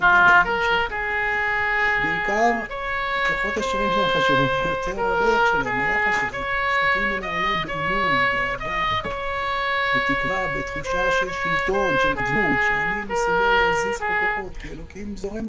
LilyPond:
\new Staff \with { instrumentName = "oboe" } { \time 4/4 \tempo 4 = 133 f'4 ais'4 gis'2~ | gis'2 cis''2 | c''2. ais'4~ | ais'8 gis'4. cis''2 |
dis''4 cis''2 dis''4 | cis''1 | c''4 cis''4 c''4 gis'4~ | gis'4 ais'2 gis'4 | }